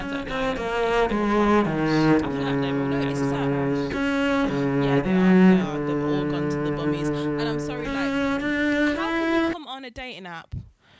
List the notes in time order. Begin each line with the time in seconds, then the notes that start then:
0.00 C#4
0.28 C4
0.56 A#3
1.10 G#3
1.65 D#3
2.22 C#3
3.93 C#4
4.48 C#3
5.04 F#3
5.61 D3
7.85 C#4
8.40 D4
8.96 E4